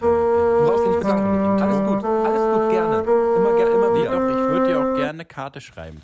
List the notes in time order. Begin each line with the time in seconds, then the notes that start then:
0.00 A#3
1.02 G3
2.02 A3
3.05 A#3
4.07 C4